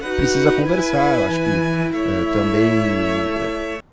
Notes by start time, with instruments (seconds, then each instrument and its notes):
0.00 cello D#4, viola F#4, violin B4 F#5
0.63 viola E4, cello E4, violin G#5
1.29 cello E3
1.92 cello A3, violin C#5 E5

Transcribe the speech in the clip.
precisa conversar. Eu acho que eh, também é